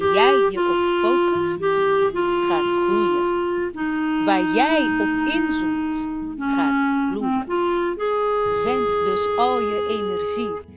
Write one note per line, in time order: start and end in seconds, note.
0.00 0.52 G4
0.54 1.59 F4
1.59 2.12 G4
2.12 3.72 F4
3.73 6.37 D#4
6.37 7.16 C#4
7.17 7.43 C4
7.47 7.96 F4
7.96 10.61 G#4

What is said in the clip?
jij je op focust, gaat groeien. Waar jij op inzoomt, gaat bloeien. Zend dus al je energie